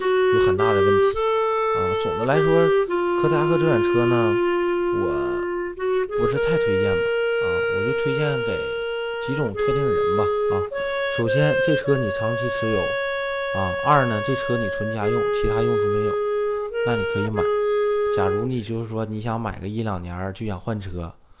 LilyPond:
\new Staff \with { instrumentName = "clarinet" } { \time 4/4 \tempo 4 = 104 fis'4 g'4 a'2 | g'4 f'2.~ | f'2 fis'8 gis'8 ais'4~ | ais'1~ |
ais'8 gis'2 cis''4 c''8~ | c''8 cis''2.~ cis''8~ | cis''2 gis'2~ | gis'4 ais'4 gis'2 | }